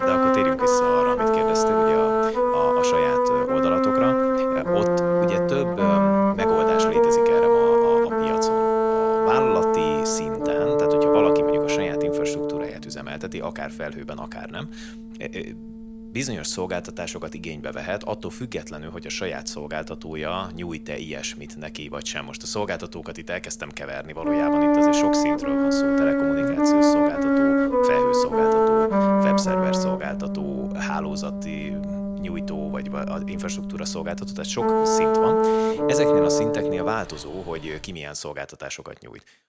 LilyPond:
\new Staff \with { instrumentName = "bassoon" } { \time 4/4 \tempo 4 = 52 c'8 b8 a4 b4 c'4 | f4 g8 a8 ais4 a4~ | a4 d2 a4~ | a1~ |
a1~ | a4 d'4 cis'4 d'8 cis'8 | b8 a8 g8 fis8 g2~ | g2 a4 d4 | }